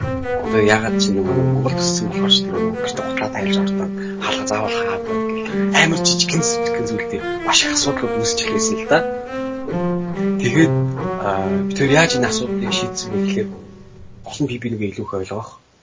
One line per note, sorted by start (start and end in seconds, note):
0.02 0.23 C4
0.23 0.44 B3
0.44 0.85 A3
0.85 1.26 G3
1.26 1.68 C3
1.68 2.10 F3
2.11 2.53 G3
2.56 2.73 A3
2.73 2.94 B3
2.98 3.37 C4
3.37 4.22 G3
4.23 4.63 C4
4.63 5.05 A#3
5.06 5.49 A3
5.50 5.90 G3
5.90 6.33 F3
6.34 7.19 A#3
7.20 7.39 F4
7.39 7.61 E4
7.61 7.82 D4
7.83 8.01 C4
8.01 8.43 A#3
8.44 8.86 A3
8.86 9.27 B3
9.27 9.69 C4
9.71 10.13 F3
10.14 10.56 G3
10.56 10.99 C3
11.01 11.40 F#3
11.40 11.82 G3
11.86 12.05 C4
12.05 12.26 B3
12.26 12.45 A3
12.45 12.66 G3
12.69 13.10 F#3
13.10 13.52 G3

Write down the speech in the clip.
Одоо ягаад чи нөгөө нэг Монгол төссөн болохоор ч тэр нөгөө гэрте гутлаа тайлж ордог, хаалга заавал хаадаг гэл амар жижигхэн жижигхэн зүйл дээр маш их асуудлууд үүсч эхэлсэн л да. Тэгээд бид хоёр яаж энэ асуудлыг шийдсэн бэ гэхээр нь би би нэг илүү их ойлгох.